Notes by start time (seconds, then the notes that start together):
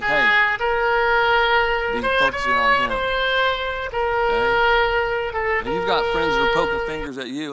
0.01 G#4
0.59 A#4
2.02 C5
2.32 C#5
2.89 C5
3.92 A#4
5.33 A4
5.65 A#4